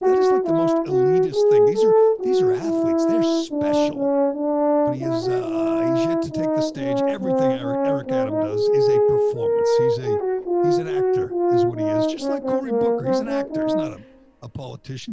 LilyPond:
\new Staff \with { instrumentName = "horn" } { \time 4/4 \tempo 4 = 138 fis'4 e'4 fis'4 gis'4 | a'4 fis'4 e'2 | d'4 cis'4 d'4. e'8 | fis'8 e'2 dis'4 cis'8~ |
cis'8 c'4 cis'4 c'8 dis'8 gis'8~ | gis'4. ais'4. gis'8 fis'8 | f'4 fis'4 f'4 dis'4 | cis'8 c'8 ais4 c'8 cis'8 dis'4 | }